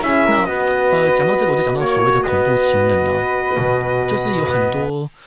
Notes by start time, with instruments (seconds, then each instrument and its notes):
0.00 double bass C#4, horn E4, flute G#4, trumpet E5
0.25 flute A#4
0.43 double bass B3, horn F#4, flute B4, trumpet D#5
1.78 double bass A#3, flute C#5, trumpet C#5
2.22 double bass B3, flute B4, trumpet D#5
3.57 double bass B2
4.48 double bass B3